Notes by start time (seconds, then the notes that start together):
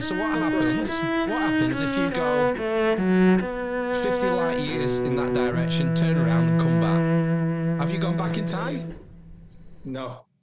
0.00 D#4
0.88 E4
1.28 D#4
1.72 C#4
2.12 B3
2.57 A3
2.97 F#3
3.40 B3
4.69 B2
5.52 E3